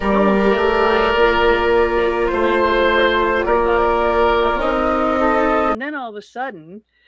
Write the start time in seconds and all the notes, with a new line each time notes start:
0.00 G3 G4 A#4 D5
0.56 A3
1.15 A#3 F4
2.26 A3 C5
2.32 C5
3.45 A#3 A#4 D5
4.59 C4 D#4 D#5
5.19 A4